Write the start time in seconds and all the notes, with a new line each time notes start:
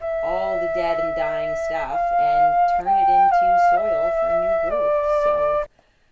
0.00 E5
1.88 F5
2.84 G5
3.31 F5
3.76 E5
4.70 D5